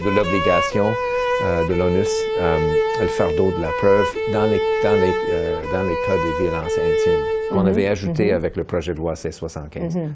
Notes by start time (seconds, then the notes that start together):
0.00 B4
0.23 C#5
0.71 B4
1.71 A4
3.64 B4
4.14 A4
5.64 B4
6.64 A4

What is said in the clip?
de l'obligation euh, de l'ONUS, euh, le fardeau de la preuve dans les, dans les, euh, dans les cas de violences intimes qu'on mm-hmm. avait ajouté mm-hmm. avec le projet de loi C-75.